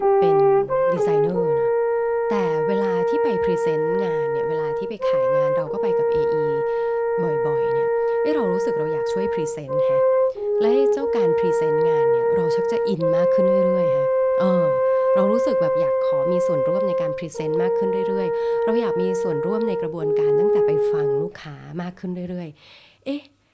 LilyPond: \new Staff \with { instrumentName = "horn" } { \time 4/4 \tempo 4 = 90 g'4 c''8 gis'8 ais'2~ | ais'2.~ ais'8 c''8~ | c''8 ais'2.~ ais'8~ | ais'2~ ais'8 c''4 gis'8~ |
gis'8 ais'2. c''8~ | c''1~ | c''2 ais'2~ | ais'2 gis'2 | }